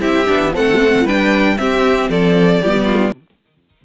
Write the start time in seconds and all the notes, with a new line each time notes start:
0.00 C4 E4 G4 E5
0.25 B3 D4
0.55 A3 C4 A4 F#5
1.04 G3 D4 B4 G5
1.57 C4 G4 E5
2.09 F3 A4 D5
2.61 G3 B3 G4
2.84 F4